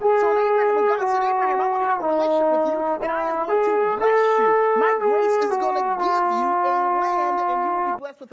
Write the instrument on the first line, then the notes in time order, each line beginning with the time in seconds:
trombone
0.00 G#4
1.00 F#4
2.00 D#4
3.01 E4
3.48 G#4
4.00 A4
5.00 G#4
5.50 F#4
5.99 F4